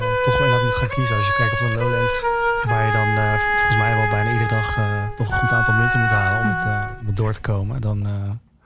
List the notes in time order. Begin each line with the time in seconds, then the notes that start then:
0.00 B4
0.89 C#5
1.79 B4
2.22 A#4
2.66 G#4
5.29 F#4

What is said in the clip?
toch wel inderdaad moeten gaan kiezen. Als je kijkt op de Lowlands, waar je dan eh, volgens mij wel bijna iedere dag eh, toch een goed aantal munten moet halen om, het, eh, om het door te komen. Dan, eh,